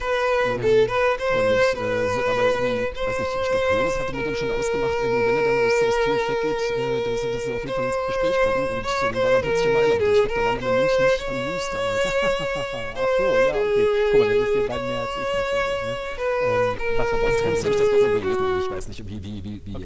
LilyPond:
\new Staff \with { instrumentName = "violin" } { \time 4/4 \tempo 4 = 102 b'4 a'8 b'8 c''4 b'4~ | b'4 c''2 ais'4~ | ais'1~ | ais'4 c''2 cis''8 c''8 |
ais'4 gis'8 ais'8 c''4 cis''4~ | cis''2 c''4 gis'4~ | gis'4 cis''2~ cis''8 b'8~ | b'8 ais'4. gis'4 fis'4 | }